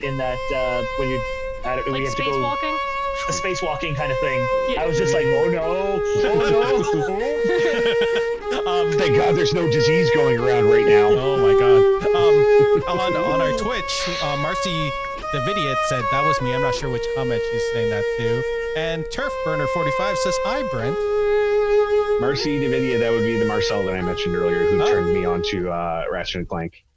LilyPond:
\new Staff \with { instrumentName = "viola" } { \time 4/4 \tempo 4 = 75 c''2 cis''2~ | cis''4 c''4 ais'4 gis'4~ | gis'4 ais'4. gis'4. | ais'4 gis'4 g'4 gis'4 |
c''4 cis''2 dis''4 | cis''8 b'8 ais'2. | c''2 gis'2 | ais'2 gis'2 | }